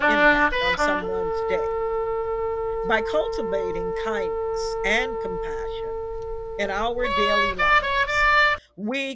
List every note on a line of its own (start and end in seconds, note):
0.00 0.50 D4
0.51 0.76 B4
0.77 1.02 D4
1.02 7.03 A4
7.03 7.53 C#5
7.58 7.82 D5
7.82 8.06 C#5
8.06 8.57 D5